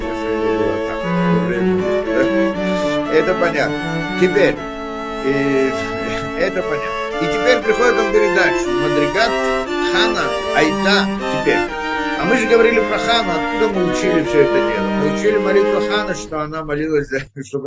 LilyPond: <<
  \new Staff \with { instrumentName = "violin" } { \time 4/4 \tempo 4 = 118 cis''2.~ cis''8 d''8 | cis''4 d''4 e''4 fis''4~ | fis''4 e''2.~ | e''2 f''4 g''4 |
a''4 ais''2 a''4 | ais''2 a''4 g''4~ | g''4 f''2 dis''4 | d''4 dis''4 c''2 | }
  \new Staff \with { instrumentName = "violin" } { \time 4/4 a'2 b'4 a'4~ | a'1~ | a'1~ | a'4 cis''4 d''4 c''4~ |
c''4 d''4 e''4 d''4~ | d''2 dis''8 f''8 ais'4 | c''2 ais'4 fis'8 gis'8 | ais'2 gis'2 | }
  \new Staff \with { instrumentName = "viola" } { \time 4/4 e'2 gis'4 fis'4 | e'4 d'4. cis'8 d'4~ | d'4 cis'2.~ | cis'4 a'2 g'4 |
f'2 g'4 f'4 | g'2~ g'8 f'8 dis'4~ | dis'2 d'4 dis'4 | f'4 dis'2. | }
  \new Staff \with { instrumentName = "cello" } { \time 4/4 a2 f4 fis8 gis8 | a8 g8 fis8 d8 a4 d8 e8 | fis8 d8 a2.~ | a2 d'4 e'4 |
f'8 e'8 d'4 c'4 d'8 c'8 | ais8 a8 g4 c'8 d'8 dis'8 d'8 | c'8 ais8 gis8 a8 ais4 b4 | ais8 gis8 g4 gis2 | }
>>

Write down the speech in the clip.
мысль у него была там, во время молитвы. Да? Это понятно. Теперь, и, это понятно. И теперь приходит, он говорит дальше. Мадригат Хана Айта теперь. А мы же говорили про Хану, откуда мы учили все это дело? Мы учили молитву Хана, что она молилась, чтобы